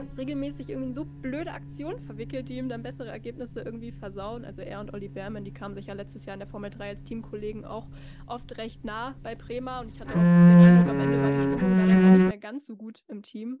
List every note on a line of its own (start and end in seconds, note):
0.00 10.12 C#3
10.14 10.85 F3
10.85 11.57 C#3
11.60 12.31 F#3